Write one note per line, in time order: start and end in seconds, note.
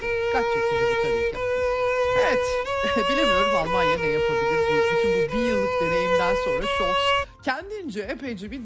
0.00 1.32 A#4
1.34 2.65 B4
2.65 3.64 C#5
3.66 3.96 B4
3.96 5.28 A#4
5.29 6.61 B4
6.62 7.24 C#5